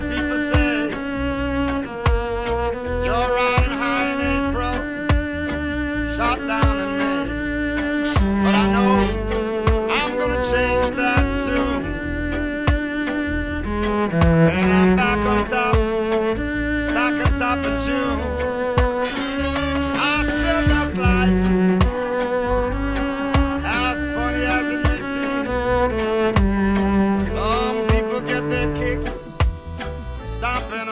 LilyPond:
\new Staff \with { instrumentName = "cello" } { \time 4/4 \tempo 4 = 66 d'4 cis'4 ais4 b4 | cis'4 d'2 cis'4 | d'4 g4 a4 b4 | cis'4 d'2 gis8 e8 |
fis8 gis8 a4 d'4 cis'4 | b4 cis'4 d'4 fis4 | b4 cis'4 d'4. cis'8 | b8 a8 g4 a4 d4 | }